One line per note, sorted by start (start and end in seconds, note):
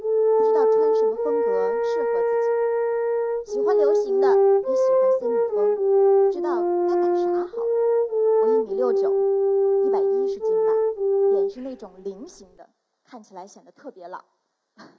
0.00 1.15 A4
1.15 3.45 A#4
3.47 4.05 G#4
4.05 4.63 G4
4.63 5.21 C5
5.21 5.49 A#4
5.49 5.76 G#4
5.76 6.33 G4
6.33 7.48 F4
7.52 8.08 A#4
8.08 8.66 A4
8.67 10.39 G4
10.39 10.96 A4
10.96 11.53 G4